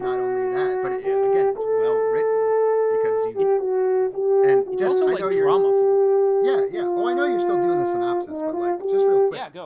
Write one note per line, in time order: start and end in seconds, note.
0.00 1.03 F#4
1.03 1.54 G4
1.56 3.35 A4
3.35 3.59 G4
3.59 4.11 F#4
4.13 4.65 G4
4.66 5.18 F#4
5.18 6.71 G4
6.71 8.26 F4
8.28 8.53 D#4
8.53 8.78 F4
8.80 9.32 G4